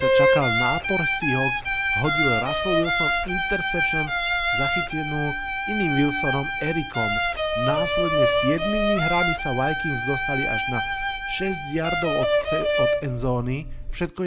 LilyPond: \new Staff \with { instrumentName = "violin" } { \time 4/4 \tempo 4 = 147 c''4 f''4 g''4 gis''4 | g''4 f''4 dis''4 f''4 | g''2 f''2 | g''1~ |
g''4 f''4 dis''4 d''4~ | d''4 dis''4 f''4 g''4~ | g''1~ | g''4 f''8 dis''8 d''8 dis''8 d''4 | }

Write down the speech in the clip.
sa čakal nápor Seahawks, hodil Russell Wilson interception zachytenú iným Wilsonom Erikom. Následne 7 hrami sa Vikings dostali až na 6 yardov od, od endzóny, všetko